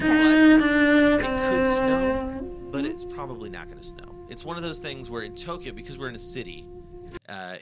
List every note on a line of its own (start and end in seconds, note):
0.00 0.59 D#4
0.59 1.19 D4
1.22 2.39 C4
2.39 7.17 F4